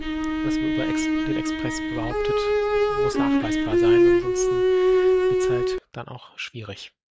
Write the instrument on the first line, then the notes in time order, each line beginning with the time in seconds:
viola
0.00 D#4
2.10 G#4
3.15 C#4
3.42 D#4
3.70 F4
4.22 F#4